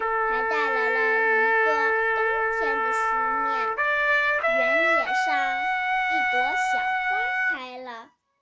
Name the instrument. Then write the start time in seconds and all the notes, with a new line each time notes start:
trumpet
0.00 A4
3.77 D5
4.42 E5
5.06 F#5